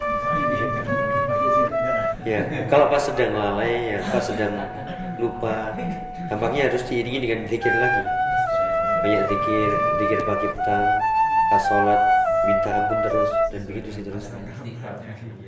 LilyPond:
\new Staff \with { instrumentName = "flute" } { \time 4/4 \tempo 4 = 142 d''2 cis''4 d''4 | e''4 fis''2.~ | fis''1~ | fis''1~ |
fis''2 g''4 fis''4 | e''2 d''2~ | d''4 fis''4 a''4. g''8 | fis''4 e''4 fis''8 e''8 d''8 e''8 | }